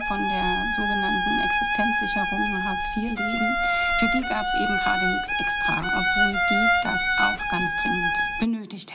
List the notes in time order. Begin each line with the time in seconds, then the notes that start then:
0.00 G#5
3.16 F5
4.22 F#5
5.27 G#5
5.83 F#5
6.33 F5
6.84 F#5
7.38 G#5